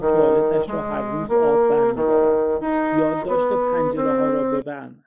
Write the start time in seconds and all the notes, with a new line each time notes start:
0.00 D#3
0.66 G#3
1.28 A#3
1.95 D#3
2.60 D#4
3.28 B3
3.96 C4